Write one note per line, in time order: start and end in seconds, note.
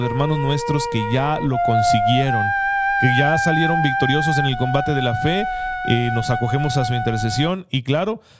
0.00 1.49 A#4
1.50 2.25 F5
2.25 4.50 G5
4.50 7.50 F#5